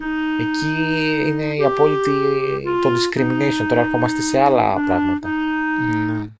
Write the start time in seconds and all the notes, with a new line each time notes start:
0.00 D#4
1.57 G4
2.62 F4
3.13 D#4
4.72 D4
5.20 D#4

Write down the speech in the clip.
Εκεί είναι η απόλυτη το discrimination. Τώρα ερχόμαστε σε άλλα πράγματα. Ναι.